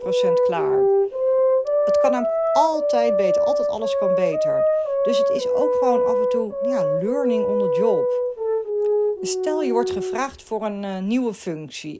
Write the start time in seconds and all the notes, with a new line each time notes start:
0.00 B4
0.54 G4
1.11 C5
1.64 D5
2.16 E5
2.72 D5
3.78 C#5
4.31 D#5
4.85 C#5
5.38 B4
6.49 C#5
7.04 B4
8.37 A4
8.64 G#4
9.16 F#4